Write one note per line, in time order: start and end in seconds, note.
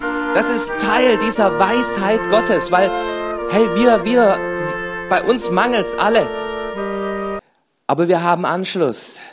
0.00 0.66 A#3
0.00 0.67 D4
0.00 0.66 F4
0.00 1.00 A#4
0.66 1.33 D#3
0.66 1.34 D#4
0.66 1.00 G4
1.00 1.34 A4
1.00 1.33 C5
1.33 2.01 A#2
1.33 6.73 F4
1.33 2.00 A#4
1.33 2.00 D5
2.00 2.70 F3
2.00 2.67 A4
2.00 2.68 C5
2.67 3.38 A3
2.67 3.34 C5
2.67 3.04 F5
3.05 3.37 D#5
3.36 4.05 A#3
3.36 4.04 A#4
3.36 4.02 D5
4.02 5.39 F3
4.02 5.39 A4
4.02 5.37 C5
5.40 6.08 A#3
5.40 7.39 A#4
5.40 6.75 D5
6.08 6.72 A3
6.72 7.39 G3
6.72 7.39 G4
6.72 7.39 D#5